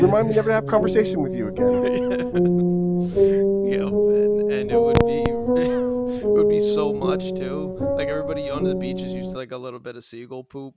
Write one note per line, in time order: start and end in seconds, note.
0.00 0.78 C#3
0.79 1.57 F#3
1.57 2.32 B3
2.32 3.10 F3
3.15 3.90 G3
3.90 4.68 G#3
4.70 5.45 A#3
5.45 6.21 B3
6.21 6.99 G#3
7.01 7.79 F#3
7.80 8.57 C#4
8.59 9.36 F#3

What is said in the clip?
Remind me never to have conversation with you again. yep, and and it would be it would be so much too. Like everybody under the beach is used to like a little bit of seagull poop,